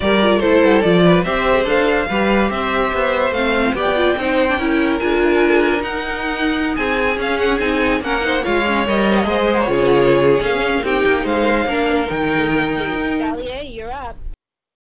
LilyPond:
<<
  \new Staff \with { instrumentName = "violin" } { \time 4/4 \tempo 4 = 144 d''4 c''4 d''4 e''4 | f''2 e''2 | f''4 g''2. | gis''2 fis''2~ |
fis''16 gis''4 f''8 fis''8 gis''4 fis''8.~ | fis''16 f''4 dis''4.~ dis''16 cis''4~ | cis''4 f''4 g''4 f''4~ | f''4 g''2. | }
  \new Staff \with { instrumentName = "violin" } { \time 4/4 ais'4 a'4. b'8 c''4~ | c''4 b'4 c''2~ | c''4 d''4 c''4 ais'4~ | ais'1~ |
ais'16 gis'2. ais'8 c''16~ | c''16 cis''2 c''4 gis'8.~ | gis'2 g'4 c''4 | ais'1 | }
  \new Staff \with { instrumentName = "viola" } { \time 4/4 g'8 f'8 e'4 f'4 g'4 | a'4 g'2. | c'4 g'8 f'8 dis'8. d'16 e'4 | f'2 dis'2~ |
dis'4~ dis'16 cis'4 dis'4 cis'8 dis'16~ | dis'16 f'8 cis'8 ais'4 gis'4 f'8.~ | f'4 cis'4 dis'2 | d'4 dis'2. | }
  \new Staff \with { instrumentName = "cello" } { \time 4/4 g4 a8 g8 f4 c'4 | d'4 g4 c'4 b4 | a4 b4 c'4 cis'4 | d'2 dis'2~ |
dis'16 c'4 cis'4 c'4 ais8.~ | ais16 gis4 g4 gis4 cis8.~ | cis4 cis'4 c'8 ais8 gis4 | ais4 dis2 dis'4 | }
>>